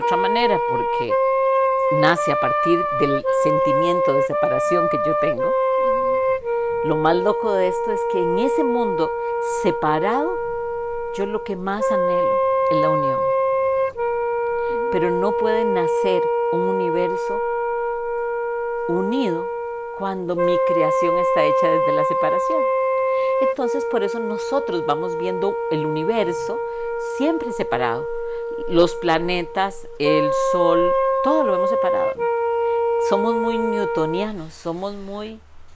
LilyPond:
\new Staff \with { instrumentName = "saxophone" } { \time 4/4 \tempo 4 = 56 ais'4 c''4 d''4 c''4 | d''4 c''4 ais'2~ | ais'2. c''4~ | c''4 ais'2.~ |
ais'2. c''4~ | c''2 ais'2~ | ais'1 | c''2 ais'2 | }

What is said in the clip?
otra manera porque nace a partir del sentimiento de separación que yo tengo. Lo más loco de esto es que en ese mundo separado, yo lo que más anhelo es la unión. Pero no puede nacer un universo unido cuando mi creación está hecha desde la separación. Entonces, por eso nosotros vamos viendo el universo siempre separado. Los planetas, el sol, todo lo hemos separado. Somos muy newtonianos, somos muy